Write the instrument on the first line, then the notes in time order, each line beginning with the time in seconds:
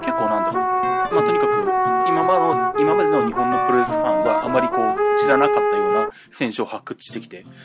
trombone
0.00 E4
0.54 F#4
1.10 G#4
1.65 F#4
2.74 G#4
3.35 F#4
3.89 D#4
4.45 E4
4.71 F#4
4.96 G#4